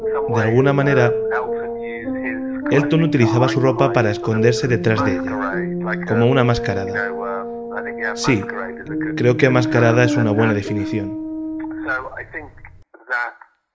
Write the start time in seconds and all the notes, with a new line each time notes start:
0.00 A3
0.27 A#3
0.56 G3
0.87 A3
1.45 A#3
2.04 C4
2.62 D4
3.18 E4
3.75 F4
4.35 A3
4.65 F3
4.96 C4
5.51 F3
6.08 A#3
8.86 D#3
9.45 D#4
10.01 D4
10.66 D#4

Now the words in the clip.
de alguna manera, Elton utilizaba su ropa para esconderse detrás de ella, como una mascarada. Sí, Creo que mascarada es una buena definición. so I think that,